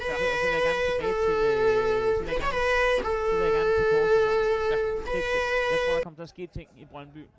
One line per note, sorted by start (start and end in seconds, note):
0.00 1.01 B4
1.01 2.27 A4
2.27 2.40 B4
2.41 2.51 C#5
2.51 3.01 B4
3.03 5.04 A4
5.06 6.03 B4